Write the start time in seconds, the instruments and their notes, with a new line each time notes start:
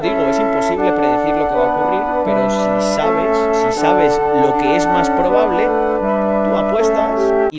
0.00 bassoon C#4, trombone E4, flute A4 E5
0.75 bassoon D4, trombone D4, flute F#5
1.52 bassoon B3, flute B4
2.24 bassoon G3, flute E5
3.00 bassoon A3, trombone C#4, flute A4
3.75 bassoon D3, trombone D4, flute F#5
4.50 bassoon D4
4.87 bassoon C#4
5.26 bassoon B3, flute B4
5.63 bassoon A3
6.00 bassoon G3, flute E5
6.77 bassoon A3, trombone C#4, flute A4
7.15 flute G4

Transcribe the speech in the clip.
digo, es imposible predecir lo que va a ocurrir, pero si sabes, si sabes lo que es más probable, tú apuestas y